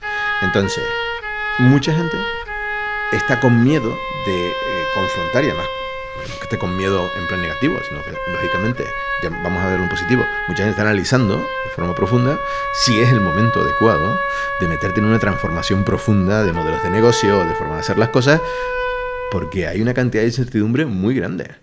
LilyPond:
\new Staff \with { instrumentName = "oboe" } { \time 4/4 \tempo 4 = 98 gis'4 ais'4 gis'4 ais'4 | gis'2 c''2~ | c''2~ c''16 cis''4.~ cis''16~ | cis''4~ cis''16 c''4 cis''4 gis'8.~ |
gis'2~ gis'16 c''4 cis''8.~ | cis''1~ | cis''2~ cis''8. b'16 a'4~ | a'2 b'2 | }